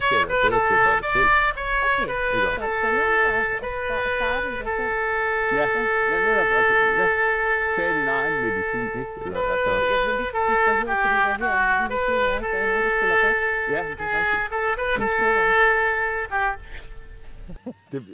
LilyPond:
\new Staff \with { instrumentName = "oboe" } { \time 4/4 \tempo 4 = 116 cis''8 b'8 a'4 d''4 cis''4 | b'4 a'2 b'4~ | b'4 a'2.~ | a'1~ |
a'2 b'2 | a'4 g'4 fis'4 b'4 | a'2. gis'4 | a'8 b'8 a'2~ a'8 g'8 | }